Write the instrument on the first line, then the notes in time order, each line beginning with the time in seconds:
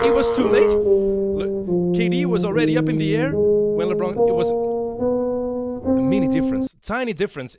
tuba
0.00 A#3
0.42 G#3
0.84 G3
1.67 F3
2.50 D#3
3.31 G#3
4.16 A#3
4.98 B3
5.84 C4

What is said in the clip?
It was too late. Le- KD was already up in the air when LeBron. It was a mini difference, tiny difference.